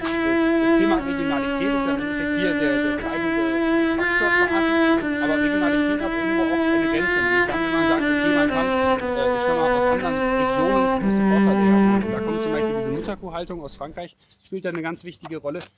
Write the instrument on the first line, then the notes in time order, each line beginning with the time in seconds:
cello
0.00 E4
0.98 C#4
1.98 D4
3.01 E4
3.98 F4
4.48 E4
5.00 D4
5.99 E4
6.98 F4
7.51 E4
7.99 D4
8.49 C4
9.00 B3
10.00 C4
11.01 G3
12.01 A3